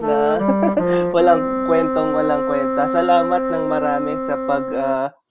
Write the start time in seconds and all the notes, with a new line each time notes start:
0.00 A3
0.37 G3
0.77 F3
1.16 C4